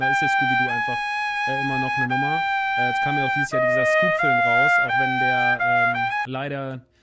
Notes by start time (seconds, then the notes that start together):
0.00 G5
0.68 G#5
2.09 G5
3.51 D#5
4.18 F5
4.88 G5
5.59 F5
5.94 G5
6.10 G#5